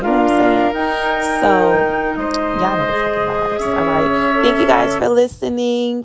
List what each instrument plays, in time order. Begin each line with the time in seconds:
0.00 bassoon D4, clarinet F4, oboe A#4, flute F5
0.73 bassoon D#4, clarinet D#4, flute G5
1.43 bassoon D#3
2.15 bassoon G#3, oboe C5, flute D#5
2.88 clarinet G#4
3.58 bassoon C#4, oboe C#5, flute E5
4.32 clarinet A4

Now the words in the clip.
You know what I'm saying? So y'all know the fucking vibes. All right. Thank you guys for listening.